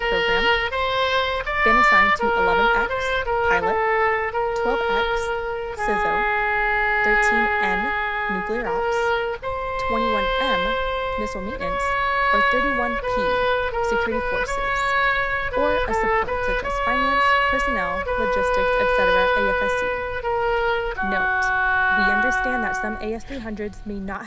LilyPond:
\new Staff \with { instrumentName = "oboe" } { \time 4/4 \tempo 4 = 83 ais'4 c''4 d''4 ais'4 | c''8 ais'8 a'4 ais'2 | gis'1 | ais'4 c''2. |
cis''2 b'4 ais'8 b'8 | cis''4. b'8 a'8 b'8 cis''4~ | cis''4 b'2. | ais'4 fis'2. | }